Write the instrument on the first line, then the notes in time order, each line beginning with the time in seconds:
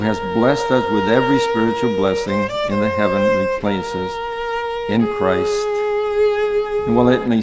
violin
0.00 A#4
2.27 C5
2.49 D5
2.69 C5
3.64 A#4
4.99 G#4